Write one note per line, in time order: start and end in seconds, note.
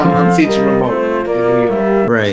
0.00 0.42 F3
0.00 0.42 C4
0.00 0.43 A4
0.00 0.40 F5
0.40 0.84 G3
0.40 0.85 A#3
0.40 0.85 G4
0.40 0.82 D#5
0.84 1.25 A3
0.84 1.24 C4
0.84 1.70 F4
0.84 1.27 C5
1.24 2.08 A#3
1.24 1.67 A#3
1.24 1.69 D5
1.68 2.08 G3
1.68 2.08 G4
1.68 2.08 E5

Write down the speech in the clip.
I'm, I'm teaching remote in New York. right.